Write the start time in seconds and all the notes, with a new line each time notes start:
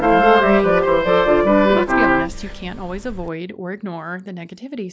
0.00 A3 E4 C5 F5
0.19 A4
0.40 G3 G4 E5
0.63 F3 B4 D5
0.81 E3 C5
1.04 F3 A4 D5
1.25 D3 F4
1.43 G3 D4 B4
1.65 G4
1.75 F4
1.86 C3 E4 G4 C5